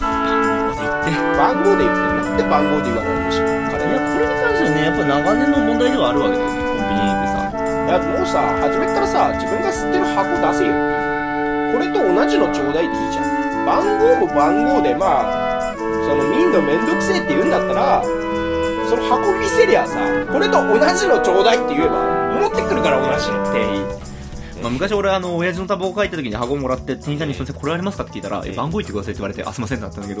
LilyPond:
<<
  \new Staff \with { instrumentName = "flute" } { \time 4/4 \tempo 4 = 80 a'2 d''4 e''4~ | e''4 fis''2.~ | fis''4 g''4 e''2~ | e''4 fis''2.~ |
fis''4 a''4. g''8 fis''4 | e''4 cis''2 d''4 | b'4 cis''4 b'4 a'4 | b'4 g'4 a'4 b'4 | }
  \new Staff \with { instrumentName = "oboe" } { \time 4/4 e'4 fis'8 g'8 a'4 b'4 | a'1 | b'2 a'2~ | a'1~ |
a'1 | b'4 a'2. | b'4. a'4 gis'8 fis'4~ | fis'4 e'4 d'2 | }
  \new Staff \with { instrumentName = "clarinet" } { \time 4/4 cis'4 d'2. | cis'4 d'2.~ | d'2 cis'2~ | cis'4 d'2.~ |
d'4 e'8 d'8 e'4 d'4 | b4 e'2 fis'4 | e'2~ e'8 d'8 cis'4 | b2 a4 g4 | }
  \new Staff \with { instrumentName = "bassoon" } { \time 4/4 a4 d8 e8 fis4 g4 | a4 d2 d'4 | b4 g4 a2~ | a4 d2. |
d'4 cis'2 d'4 | gis4 a4 g16 a16 g8 fis4 | gis4 a4 e4 fis4 | dis4 e4 fis4 g4 | }
>>